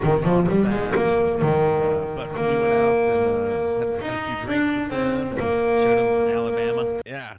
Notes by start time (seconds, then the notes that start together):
0.03 D#3
0.23 F3
0.49 G3
0.69 G#3
0.95 A#3
1.41 D#3
2.36 A#3
4.00 D#4
4.47 D4
4.90 C4
5.39 A#3